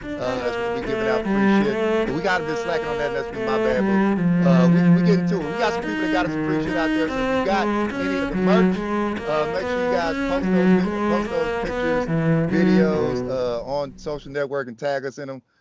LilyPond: \new Staff \with { instrumentName = "cello" } { \time 4/4 \tempo 4 = 144 d'8 c'8 ais4 a4 g4 | a4 ais2. | a4 g4 f2~ | f4 ais4 dis'4 dis4 |
dis'4 c'4 gis4 cis'4 | fis4 gis4 ais4 b4 | cis'4 fis4 gis4 ais4 | b4 e4 fis4 b,4 | }